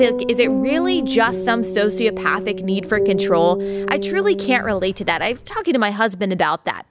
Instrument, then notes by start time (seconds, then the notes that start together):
tuba
0.00 B3
0.41 C4
1.25 F#3
2.94 G3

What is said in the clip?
Is it really just some sociopathic need for control? I truly can't relate to that. I'm talking to my husband about that.